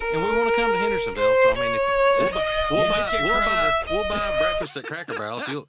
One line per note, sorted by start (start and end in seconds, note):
0.00 1.14 A#4
1.16 1.54 C5
1.55 2.32 C#5
2.32 3.06 D#5
3.06 3.83 E5
3.87 4.63 D#5